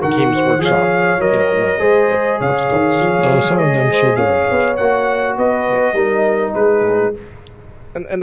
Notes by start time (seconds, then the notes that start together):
0.00 D#3 F#4 A#4 F#5
0.34 C5
0.57 F3 G#4 C#5
0.64 F5
1.17 F#3 A#4 D#5
1.79 G#3 G#4 C5
2.39 C#3 C#5 F5
2.70 D#3
3.00 F3
3.30 F#3
3.56 G#3 D#5
3.90 C5
4.15 C#4 C#5 F5
4.50 B3
4.76 A#3 F#4 F#5
5.36 B3 B4 D#5
5.93 G3 D#4 A#4
6.54 G#3 G#4 B4